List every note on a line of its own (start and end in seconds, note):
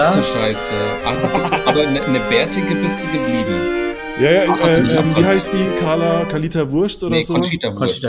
0.00 0.52 C4
0.00 0.50 G4
0.00 0.50 C5
0.00 0.49 D#5
0.51 1.00 B3
0.51 1.00 G#4
0.51 0.99 D5
0.51 1.01 F5
0.99 1.48 C4
0.99 1.96 G4
0.99 1.48 C5
0.99 1.25 D#5
1.25 1.50 F5
1.48 1.98 A#3
1.48 1.98 D5
1.48 1.99 G5
1.96 2.48 G#3
1.96 2.45 G#4
1.96 2.48 C5
1.96 2.46 F5
2.45 2.97 G3
2.45 2.94 D4
2.45 3.45 G5
2.52 2.97 B4
2.97 3.47 C4
2.97 3.45 D#4
2.97 3.70 C5
3.45 3.95 D4
3.45 3.93 F4
3.45 3.94 F5
3.72 4.95 A#4
3.93 4.92 D#4
3.93 4.68 D#4
3.93 5.18 G5
4.68 4.92 D4
4.93 5.20 C4
4.93 5.42 D4
4.93 5.44 D5
5.19 5.44 B3
5.19 5.43 F5
5.43 5.92 C4
5.43 5.65 D#4
5.43 5.67 G4
5.43 5.92 D#5
5.65 5.90 F4
5.65 5.91 A4
5.90 6.41 G3
5.90 6.39 G4
5.90 6.43 B4
5.90 6.42 D5